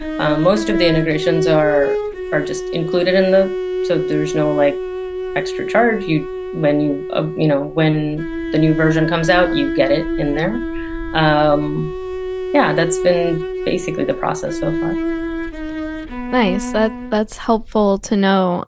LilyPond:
\new Staff \with { instrumentName = "viola" } { \time 4/4 \tempo 4 = 112 dis'4 e'4 fis'4 gis'4 | fis'1~ | fis'1~ | fis'2.~ fis'16 e'8.~ |
e'1~ | e'4. fis'2~ fis'8~ | fis'2. e'4~ | e'4 dis'4 b2 | }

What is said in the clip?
Um, most of the integrations are are just included in the so there's no like extra charge. You when you uh, you know when the new version comes out you get it in there. Um yeah that's been basically the process so far. Nice. That that's helpful to know.